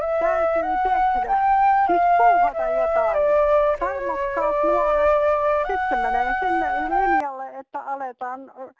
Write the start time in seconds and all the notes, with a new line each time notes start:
0.00 E5
0.62 F#5
1.27 G5
1.87 F5
2.53 E5
3.13 D5
3.78 C#5
4.40 D5
5.64 F#5
6.89 G5